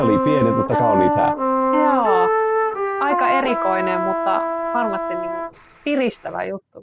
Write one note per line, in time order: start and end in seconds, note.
0.00 0.69 C4
0.71 1.37 D4
1.37 2.04 C4
2.04 2.73 A4
2.74 3.08 G4
3.08 3.43 F4
3.45 5.52 E4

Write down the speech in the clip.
oli pienet, mutta kauniit häät. Joo, aika erikoinen, mutta varmasti niin kuin piristävä juttu